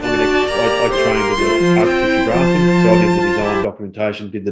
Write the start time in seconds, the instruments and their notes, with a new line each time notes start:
0.00 cello D4, viola F#4, violin D5 A5
0.46 cello A#3, viola G4, violin A#5
0.90 cello A3, violin C5 C6
1.13 cello A#3, violin A#4
1.37 cello A3, viola F4, violin C5
1.60 cello F3
1.81 cello C4, violin G5
2.04 viola E4
2.29 cello F3, viola F4, violin A5
3.19 cello F4
3.43 cello E4, viola G4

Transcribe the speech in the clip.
I'm an ex. I, I, trained as an architectural draftsman, so I did the design documentation, did the